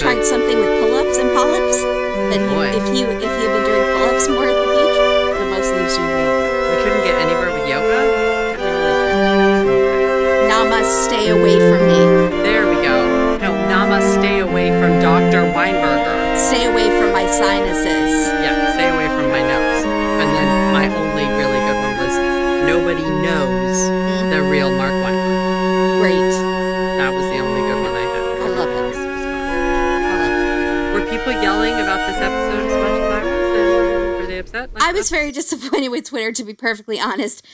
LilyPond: <<
  \new Staff \with { instrumentName = "violin" } { \time 4/4 \tempo 4 = 56 d''2. e''4 | d''4 e''2 f''4 | g''4 e''4. c''4 d''8~ | d''8 e''4 f''2~ f''8~ |
f''8 g''4. gis''8 ais''4 gis''8~ | gis''4. ais''2~ ais''8~ | ais''2. gis''4~ | gis''4 fis''4. dis''8 cis''4 | }
  \new Staff \with { instrumentName = "violin" } { \time 4/4 a'4 b'2 c''4 | d''4 c''2. | d''4 c''4 ais'8 a'8 g'8 f'8~ | f'8 g'4 a'4 ais'4.~ |
ais'4. c''4 cis''4 c''8~ | c''8 cis''2.~ cis''8~ | cis''2.~ cis''8 b'8 | ais'2 c''4 ais'4 | }
  \new Staff \with { instrumentName = "viola" } { \time 4/4 fis'2 g'2~ | g'2. a'4 | g'2~ g'8 f'8 dis'8 d'8 | c'8 ais4 c'4 d'8 dis'8 f'8 |
d'8 dis'2.~ dis'8~ | dis'8 f'4 fis'2~ fis'8~ | fis'2.~ fis'8 f'8~ | f'4 dis'4 c'4 f'4 | }
  \new Staff \with { instrumentName = "cello" } { \time 4/4 d'4 b4 g4 c'4 | b4 c'4 b4 a4 | b8 g8 c'4. f4 ais8 | a8 g4 f4 ais8 c'8 d'8 |
ais8 dis'8 d'8 c'8 ais8 gis8 g8 gis8~ | gis8 cis'4 fis2~ fis8~ | fis4. gis8 ais8 b8 cis'4 | d'4 dis'4 a4 ais4 | }
>>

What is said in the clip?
tried something with pull-ups and polyps. Oh, But he, boy, if he if he had been doing pull-ups more at the beach, but mostly he was doing yoga. we couldn't get anywhere with yoga. I didn't really try. Okay, Nama, stay away from me. there we go. No, Nama, stay away from Doctor Weinberger. Stay away from my sinuses. Yeah, stay away from my nose. Okay. And then my only really good one was nobody knows Hmm. the real Mark Weinberger. Great. That was the only good one I had. I love it. else was garbage. I love it. Were people yelling about this episode as much as I was? And were they upset? like I was us? very disappointed with Twitter, to be perfectly honest.